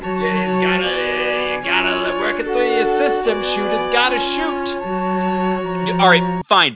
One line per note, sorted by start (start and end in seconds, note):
0.00 0.82 F#3
0.00 1.60 F#4
0.00 0.81 C#5
0.00 0.81 A5
0.81 1.62 B3
0.81 1.61 D5
0.81 2.42 G#5
1.62 2.03 C#4
1.62 2.43 F4
1.62 2.42 C#5
2.05 3.24 D4
2.43 4.03 F#4
2.43 3.23 A4
2.43 3.24 F#5
3.23 4.01 B3
3.23 4.03 D5
3.23 4.79 G#5
4.01 4.81 C#4
4.01 4.83 F4
4.01 6.42 C#5
4.79 5.62 F#3
4.79 6.42 F#4
4.79 5.58 A5
5.62 6.42 F3
5.62 6.42 A#5